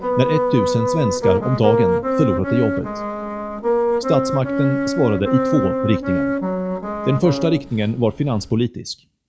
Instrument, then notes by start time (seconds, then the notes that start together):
bassoon
0.00 B3
1.21 A#3
1.40 G#3
1.61 A#3
2.01 C4
2.41 C#4
2.83 G#3
3.62 A#3
4.02 C4
4.42 C#4
5.23 C4
6.01 C#4
6.41 F#3
6.81 G#3
7.22 C#3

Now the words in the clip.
när 1000 svenskar om dagen förlorade jobbet. Statsmakten svarade i två riktningar. Den första riktningen var finanspolitisk.